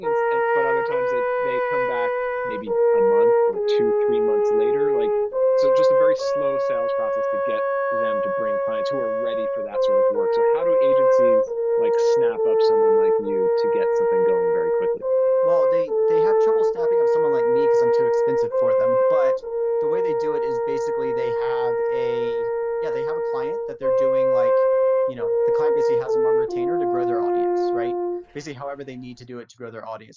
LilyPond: \new Staff \with { instrumentName = "horn" } { \time 4/4 \tempo 4 = 68 ais'4 b'2 ais'4 | gis'2 c''4 cis''4~ | cis''2. c''8 ais'8 | c''4 ais'4 a'4 ais'4~ |
ais'4 c''4 a'4 ais'4~ | ais'4 c''4 ais'2~ | ais'2. c''4~ | c''8 ais'4 a'8 f'2 | }